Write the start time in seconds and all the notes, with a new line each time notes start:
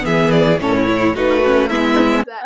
0.00 E3 B3 G#4 E5
0.31 D5
0.59 A2 C#4 A4 C#5
0.75 E4
0.87 E4
1.14 A3 D#4 F#4 B4
1.45 C#4
1.68 G#3 B3 E4 E5